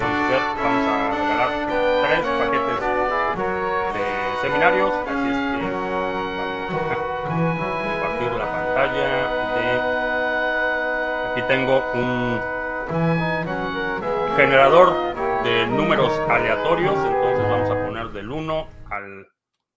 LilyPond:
<<
  \new Staff \with { instrumentName = "oboe" } { \time 4/4 \tempo 4 = 107 d''4 e''4 fis''4 g''4 | fis''8 e''8 d''4 cis''4 fis''4~ | fis''4 f''4 fis''2~ | fis''4 gis''2 fis''4~ |
fis''1~ | fis''2. gis''4 | fis''4 e''4 dis''4 cis''4 | dis''8 cis''8 b'4 ais'8 gis'4. | }
  \new Staff \with { instrumentName = "flute" } { \time 4/4 a'2. b'4 | cis''4 fis'8 gis'8 ais'4 b'4~ | b'4 gis'4 ais'2 | b'1~ |
b'1~ | b'1~ | b'8 ais'8 gis'4 fis'8 f'8 g'8 gis'8 | ais'4. gis'8 g'4 dis'4 | }
  \new Staff \with { instrumentName = "trombone" } { \time 4/4 fis'4 e'4 d'2 | cis'4 d'8 e'8 fis'2 | d'4 cis'2. | fis'4. e'4. dis'4~ |
dis'1~ | dis'2. e'8 dis'8 | cis'4 b8 cis'8 dis'4 e'4 | dis'2 cis'8 b4. | }
  \new Staff \with { instrumentName = "double bass" } { \time 4/4 d'4 cis'4 d'4 b4 | ais4 b4 fis4 dis'4 | b4 cis'4 fis2 | dis4 e8 fis8 gis8 ais8 b4~ |
b1~ | b2. e4 | fis4 gis8 ais8 b4 ais8 gis8 | g8 dis8 gis4 dis4 gis,4 | }
>>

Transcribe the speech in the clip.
vamos a hacer. Vamos a regalar tres paquetes de seminarios, así es que vamos a compartir la pantalla de... Aquí tengo un generador de números aleatorios, entonces vamos a poner del 1 al